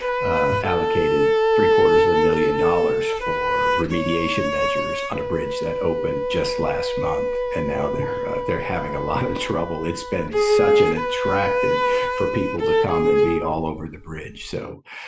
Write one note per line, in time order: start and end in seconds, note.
0.00 0.64 B4
0.64 3.20 A4
3.20 3.84 B4
3.90 5.12 C#5
5.12 10.28 B4
10.32 10.96 G#4
10.96 12.57 B4
12.59 12.88 A4
12.88 13.53 G#4